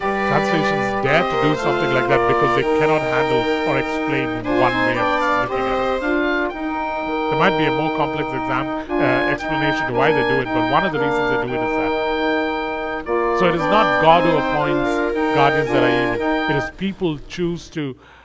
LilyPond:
<<
  \new Staff \with { instrumentName = "oboe" } { \time 4/4 \tempo 4 = 115 d''2 dis''4 f''4 | d''4 g''2.~ | g''8 gis''4 g''8 f''8 dis''4 f''8~ | f''8 g''2.~ g''8~ |
g''4 gis''4 g''4 gis''4 | g''4 f''4 g''2~ | g''4 d''4 g''4 gis''8 g''8 | f''4 g''4 gis''4 g''4 | }
  \new Staff \with { instrumentName = "viola" } { \time 4/4 b'2 c''2 | ais'1~ | ais'8 c''4 d''4 c''4. | ais'1~ |
ais'1~ | ais'1~ | ais'2 d''4 c''4~ | c''8 ais'2.~ ais'8 | }
  \new Staff \with { instrumentName = "saxophone" } { \time 4/4 g'2. f'4~ | f'4 dis'2.~ | dis'8 f'8 dis'8 d'4 g'4 f'8~ | f'8 dis'2.~ dis'8~ |
dis'4 f'4 dis'4 d'4 | dis'4 d'4 dis'2~ | dis'4 f'4 d'4 dis'4 | f'4 dis'4 f'4 dis'4 | }
  \new Staff \with { instrumentName = "bassoon" } { \time 4/4 g2 c'8 ais8 a4 | ais4 dis2~ dis8 dis'8~ | dis'8 d'8 c'8 b4 c'4 d'8~ | d'8 dis'4 dis2~ dis8 |
dis'4 d'4 dis'4 ais4 | dis'4 ais4 dis2~ | dis4 ais4 b4 c'4 | d'4 dis'4 d'4 dis'4 | }
>>